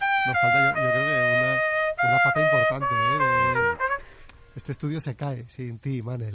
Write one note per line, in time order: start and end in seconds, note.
0.00 0.34 G5
0.34 0.74 F5
0.74 1.95 D#5
1.97 2.34 F5
2.34 2.74 D#5
2.80 3.19 C#5
3.19 3.54 C5
3.54 3.74 A#4
3.79 3.88 C5
3.88 3.98 C#5